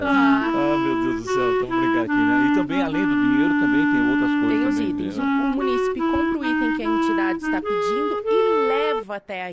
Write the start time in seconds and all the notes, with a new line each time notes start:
0.02 C#4
0.40 E4
1.24 F#4
1.67 E4
2.05 D4
2.67 C#4
2.90 D4
5.14 C#4
5.56 F#4
5.95 E4
6.39 D#4
6.80 E4
7.39 D#4
7.62 G#4
8.23 A4